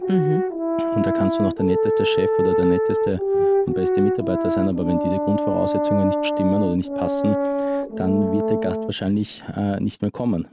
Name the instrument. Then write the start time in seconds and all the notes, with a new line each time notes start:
horn
0.00 F#4
0.50 E4
1.57 A4
3.17 G4
3.67 F#4
4.18 E4
4.74 D4
6.82 C#4
7.89 A3